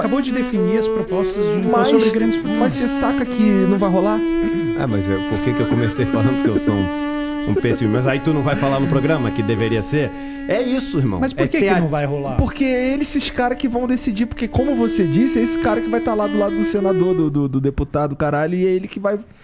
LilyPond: \new Staff \with { instrumentName = "viola" } { \time 4/4 \tempo 4 = 111 cis'8 b8 a4 fis8 gis8 a4 | e'8 d'8 cis'4 b4 e'4~ | e'4 d'2 cis'4 | d'2 cis'2~ |
cis'1~ | cis'4 d'2.~ | d'2. e'4~ | e'2 d'8 e'8 fis'4 | }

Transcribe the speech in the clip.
acabou de definir as propostas de imposto sobre grandes fortunas. Mas você saca que não vai rolar? Ah, mas eu, por que, que eu comecei falando que eu sou um um péssimo. Mas aí tu não vai falar no programa que deveria ser? É isso, irmão. Mas por é que, que a... não vai rolar? Porque é eles, esses caras que vão decidir. Porque, como você disse, é esse cara que vai estar tá lá do lado do senador, do, do, do deputado, caralho, e é ele que vai.